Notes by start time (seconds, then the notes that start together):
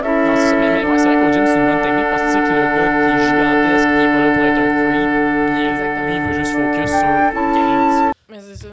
0.00 C#4 E4 A4 E5
0.81 D4 F#5
2.47 D3
6.51 D4
6.91 G5
7.33 C#4 E4 A5